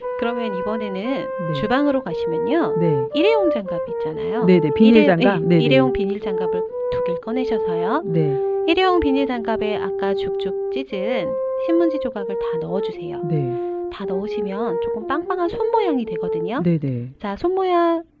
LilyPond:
\new Staff \with { instrumentName = "horn" } { \time 4/4 \tempo 4 = 116 b'2 c''2 | ais'4 a'4 d''4 c''8 ais'8 | a'2 g'2 | a'4 b'4 a'4. g'8~ |
g'4 a'4 g'2~ | g'4 c''2~ c''8 ais'8~ | ais'8 a'8 f'2 g'8 gis'8 | ais'4 f'8 g'16 gis'16 ais'4 a'4 | }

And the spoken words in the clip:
그러면 이번에는 네. 주방으로 가시면요. 네. 일회용 장갑 있잖아요. 네네. 비닐 일회- 장갑. 네, 네네. 일회용 비닐 장갑을 두 개를 꺼내셔서요. 네. 일회용 비닐 장갑에 아까 죽죽 찢은 신문지 조각을 다 넣어주세요. 네. 다 넣으시면 조금 빵빵한 손 모양이 되거든요. 네네. 자, 손 모양